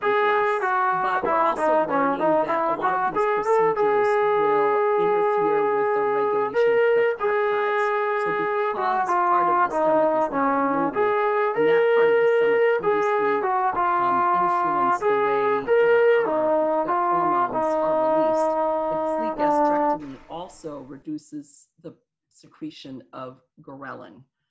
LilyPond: \new Staff \with { instrumentName = "trombone" } { \time 4/4 \tempo 4 = 96 gis'4 fis'4 e'8 dis'8 cis'8 dis'8 | e'8 fis'8 gis'8 a'8 gis'2~ | gis'2~ gis'8 ais'4 gis'8~ | gis'2 fis'8 f'4 dis'8~ |
dis'8 cis'4 gis'4 ais'4.~ | ais'8 gis'4 fis'8 f'2 | gis'4 ais'4 dis'4 f'4 | dis'2. d'4 | }